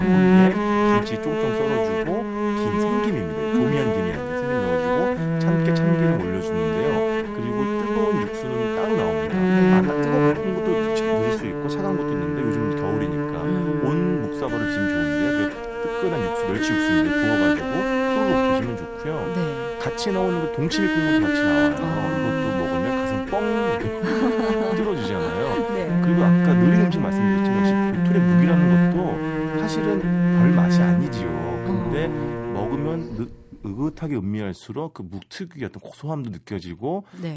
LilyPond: \new Staff \with { instrumentName = "cello" } { \time 4/4 \tempo 4 = 58 fis8 gis8 a4 gis4 a4 | b4 e4 a4 gis4 | a4 fis8 d8 a4 d4~ | d2 d'4 ais4 |
dis'8 d'8 c'4 ais2 | dis'8 d'8 c'4. ais8 a4 | ais4 f4 g4 f4 | dis4 f4 ais,2 | }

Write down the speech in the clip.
음. 거기에 김치 쫑쫑 썰어주고 김 생김입니다. 음. 조미한 김이 아니에요. 생김 넣어주고 참깨 참기름 올려주는데요. 그리고 뜨거운 육수는 따로 나옵니다. 네. 아 따- 뜨거운 것도 드실 수 있고 차가운 것도 있는데 요즘 은 겨울이니까 음. 온 묵사발을 드시면 좋은데 그 뜨끈한 육수 멸치 육수인데 부어가지고 후루룩 드시면 좋고요. 네. 같이 나오는 그 동치미 국물도 같이 나와요. 어. 이것도 먹으면 가슴 뻥 이렇게 뚫어지잖아요. 네. 그리고 아까 느린 음식 말씀드렸지만 역시 도토리 묵이라는 것도 사실은 별 맛이 아니지요. 근데 어. 먹으면 느, 으긋하게 음미할수록 그 묵 특유의 어떤 고소함도 느껴지고 네.